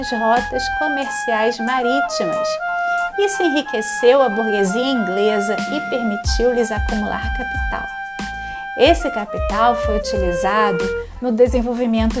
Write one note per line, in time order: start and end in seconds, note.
0.00 0.52 G#5
0.52 1.02 G5
1.02 1.54 G#5
1.57 1.81 G5
1.81 2.07 F5
2.07 2.58 D#5
2.58 3.10 F5
3.11 3.63 G5
3.63 4.15 G#5
4.17 4.67 G5
4.67 6.24 F5
6.26 8.99 G5
8.99 9.25 F5
9.26 9.52 D#5
9.52 10.02 D5
10.02 10.53 C5
10.53 11.05 A#4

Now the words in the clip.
as rotas comerciais marítimas isso enriqueceu a burguesia inglesa e permitiu-lhes acumular capital. Esse capital foi utilizado no desenvolvimento